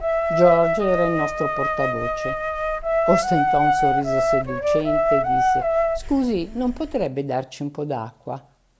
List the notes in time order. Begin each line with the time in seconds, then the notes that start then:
0.00 E5
0.79 D#5
2.82 E5
3.22 F#5
4.03 E5
4.45 C#5
4.61 D5
4.84 E5
5.23 F#5
5.62 E5